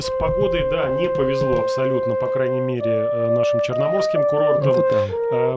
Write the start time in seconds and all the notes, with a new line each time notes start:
0.00 C5
2.79 D5
3.70 D#5
4.15 D5
4.61 C5
5.09 A#4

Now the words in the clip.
С погодой, да, не повезло абсолютно, по крайней мере, нашим черноморским курортам. Ну,